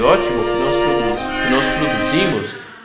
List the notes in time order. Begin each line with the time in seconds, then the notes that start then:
0.00 A#3 F4 D5 A#5
1.16 C4 D#4 D#5 G5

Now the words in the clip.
ótimo que nós, produz, que nós produzimos,